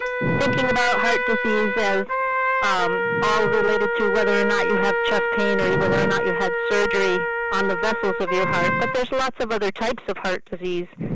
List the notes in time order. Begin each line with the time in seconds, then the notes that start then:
0.00 B4
2.08 C5
2.78 A#4
8.26 C5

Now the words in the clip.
thinking about heart disease as um, all related to whether or not you have chest pain or whether or not you had surgery on the vessels of your heart. But there's lots of other types of heart disease